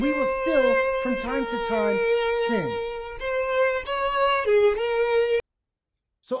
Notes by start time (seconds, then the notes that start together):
0.00 C5
1.26 A#4
3.19 C5
3.86 C#5
4.45 G#4
4.77 A#4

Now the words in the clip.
we will still, from time to time, sin. So